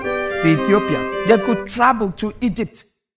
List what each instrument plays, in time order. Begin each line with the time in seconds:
0.00 tuba B3, clarinet G4, trumpet D5, violin G5
0.30 tuba G3, violin F5
0.54 tuba C4, trumpet C5, violin D#5
1.11 tuba G3, violin D5
1.41 trumpet B4